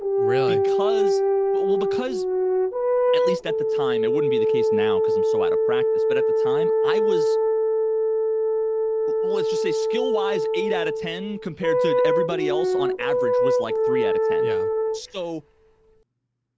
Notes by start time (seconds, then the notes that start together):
0.00 G4
2.06 F#4
2.71 B4
3.45 A4
11.61 B4
12.29 F#4
12.99 B4
13.67 A4